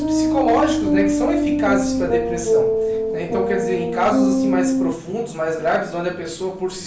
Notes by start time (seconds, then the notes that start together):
0.00 D#4
0.84 D4
1.64 C4
2.07 A#3
2.44 A3
3.29 A#3
4.10 C4